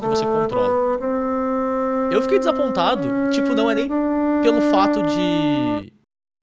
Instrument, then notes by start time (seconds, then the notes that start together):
bassoon
0.00 A3
0.50 B3
0.99 C4
2.92 C#4
3.88 D4